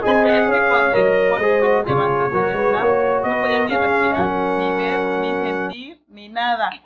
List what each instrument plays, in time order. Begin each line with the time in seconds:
0.00 tuba C4, trombone G#4, horn D#5, trumpet G#5
0.28 trumpet F#5
0.46 tuba C#4, horn C#5, trumpet F5
0.92 tuba F#3, trombone A#4, trumpet D#5
1.38 tuba G#3, trombone G#4, horn C5
1.61 trombone F#4
1.84 tuba C#3, trombone F4, horn G#4, trumpet C#5
2.31 tuba F#3, trombone F#4, horn A#4
2.53 tuba G#3, horn B4
2.79 tuba A#3, horn C#5
3.23 tuba B3, horn B4, trumpet D#5
3.46 horn A#4
3.68 tuba C#4, trombone C#4, horn G#4, trumpet F5
4.13 tuba F#3, horn A#4, trumpet F#5